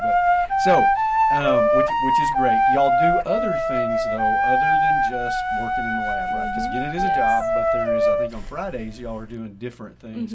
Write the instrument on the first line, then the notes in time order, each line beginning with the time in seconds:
flute
0.00 F5
0.49 G5
0.95 A5
1.42 D5
1.87 A#5
2.34 G5
2.76 F5
3.26 E5
4.17 G5
5.10 F#5
6.95 G5
7.40 E5
7.85 D5